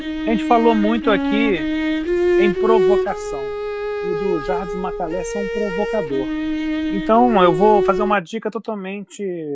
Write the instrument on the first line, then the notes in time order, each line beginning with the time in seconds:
viola
0.00 D#4
1.03 C#4
1.53 D#4
2.05 F4
2.54 F#4
3.07 G#4
5.11 A#4
6.10 D#4
7.15 F#4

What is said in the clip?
A gente falou muito aqui em provocação e do Jardim Macalé ser um provocador. Então eu vou fazer uma dica totalmente